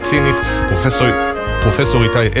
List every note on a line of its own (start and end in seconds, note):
0.00 0.43 C#4
0.00 0.44 F4
0.00 0.87 G#4
0.00 0.43 C#5
0.43 0.89 C4
0.43 0.67 D#4
0.43 0.87 G#5
0.69 1.58 G#4
0.89 1.34 C#4
0.89 1.34 C#5
0.89 1.33 F5
1.33 1.79 G#3
1.33 1.79 C5
1.33 1.78 D#5
1.58 1.78 F#4
1.78 2.23 A#3
1.78 2.23 F4
1.78 2.23 A#4
1.78 2.23 C#5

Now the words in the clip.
צינית. פרופסור, פרופסור איתי